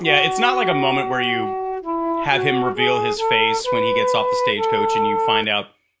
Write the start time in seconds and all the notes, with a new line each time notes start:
0.00 F#4
1.81 E4
2.28 F#4
2.74 G#4
3.16 A4
3.63 B4
4.55 A4